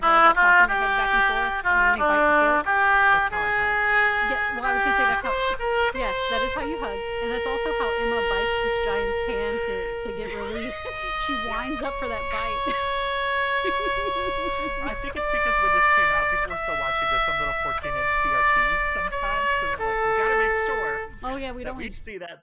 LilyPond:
\new Staff \with { instrumentName = "oboe" } { \time 4/4 \tempo 4 = 91 e'8 f'8 g'4. f'8 d'4 | g'4 gis'2 g'4 | c''8 ais'8 c''4 ais'2~ | ais'1 |
dis''2 cis''2~ | cis''2. d''4~ | d''4 e''2 d''4~ | d''4 cis''4 a'2 | }